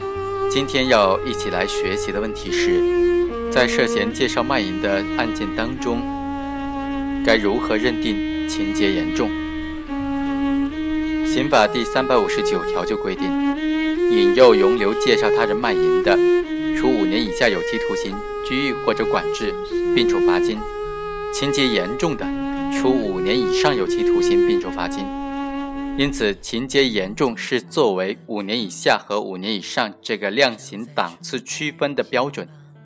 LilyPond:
\new Staff \with { instrumentName = "viola" } { \time 4/4 \tempo 4 = 73 g'4 gis'2 f'4 | ais4 dis'2 cis'4~ | cis'4 dis'2. | cis'4 dis'4 gis'2 |
cis'8 dis'8 f'8 fis'8 gis'4 fis'8 f'8 | dis'4 ais'4 gis'2 | f'4 gis'2 cis'4 | fis'4 f'4 cis'2 | }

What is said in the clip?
今天要一起来学习的问题是，在涉嫌介绍卖淫的案件当中，该如何认定情节严重？刑法第三百五十九条就规定，引诱、容留、介绍他人卖淫的，处五年以下有期徒刑、拘役或者管制，并处罚金；情节严重的，处五年以上有期徒刑，并处罚金。因此，情节严重是作为五年以下和五年以上这个量刑档次区分的标准。